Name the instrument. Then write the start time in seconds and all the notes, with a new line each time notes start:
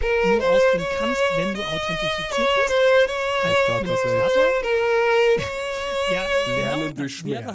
violin
0.01 A#4
0.39 C5
0.78 C#5
1.54 D#5
2.31 C#5
2.68 C5
3.06 C#5
3.85 C5
4.62 A#4
5.37 C#5